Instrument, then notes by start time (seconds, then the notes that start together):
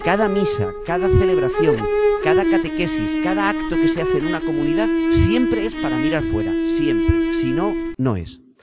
viola
0.00 G#4
0.88 F#4
1.53 G#4
1.64 A4
1.79 G#4
2.22 F#4
2.42 E4
2.66 D#4
3.72 E4
3.97 F#4
4.20 D#4
4.40 E4
5.72 D#4
6.17 E4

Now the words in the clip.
Cada misa, cada celebración, cada catequesis, cada acto que se hace en una comunidad siempre es para mirar fuera, siempre. Si no, no es.